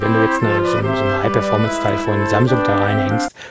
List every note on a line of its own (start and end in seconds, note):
0.00 0.40 C4
0.00 0.42 E4
0.00 0.39 G4
0.00 0.62 C5
0.40 0.81 F3
0.40 0.79 F4
0.40 0.60 A4
0.62 0.83 B4
0.62 0.83 D5
0.79 1.21 C3
0.79 1.61 G4
0.79 1.20 C5
0.79 1.24 E5
1.20 1.62 G3
1.20 2.03 B4
1.20 1.65 D5
1.65 2.04 G#3
1.65 2.45 E4
1.65 2.06 E5
2.04 2.45 A3
2.04 2.46 A4
2.04 2.47 C5
2.45 2.89 B3
2.45 2.86 D4
2.45 3.28 G4
2.45 2.87 D5
2.87 3.07 C4
2.87 3.28 C4
2.87 3.08 E5
3.07 3.28 D4
3.07 3.28 F5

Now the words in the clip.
wenn du jetzt eine, so, ein, so ein High-Performance-Teil von Samsung da reinhängst,